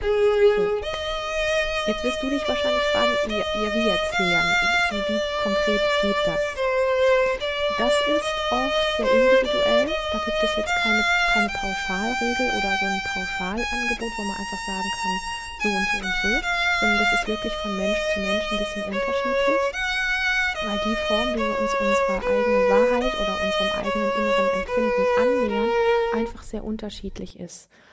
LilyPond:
\new Staff \with { instrumentName = "violin" } { \time 4/4 \tempo 4 = 73 gis'4 dis''2 d''4 | dis''4 f''4 d''2 | c''4 d''4 dis''4 c''8 d''8 | dis''4 f''4 g''2~ |
g''8 gis''8 ais''2 gis''8 fis''8 | f''4 dis''2 cis''4 | fis''4 dis''4 cis''4 b'4 | dis''4 cis''4 b'4 ais'4 | }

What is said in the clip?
So. Jetzt wirst du dich wahrscheinlich fragen, ja, ja wie jetzt, Lilian? Wie, wie konkret geht das? Das ist oft sehr individuell. Da gibt es jetzt keine, keine Pauschalregel oder so ein Pauschalangebot, wo man einfach sagen kann, so und so und so, sondern das ist wirklich von Mensch zu Mensch ein bisschen unterschiedlich weil die Form, wie wir uns unserer eigenen Wahrheit oder unserem eigenen inneren Empfinden annähern, einfach sehr unterschiedlich ist.